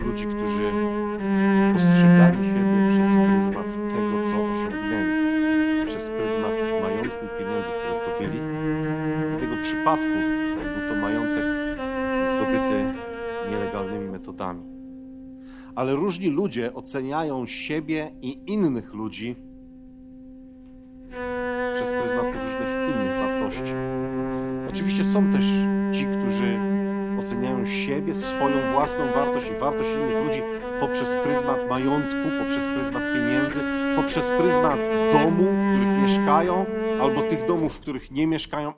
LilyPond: \new Staff \with { instrumentName = "cello" } { \time 4/4 \tempo 4 = 51 gis4 g8 f8 g4 gis4 | dis'4 a4 ais4 dis4 | dis'4 d'4 c'4 ais4 | c'1~ |
c'2 b4 c'4 | c4 g2. | c'8 b8 a4 b4 cis'4 | d'8 cis'8 b8 a8 g4 a4 | }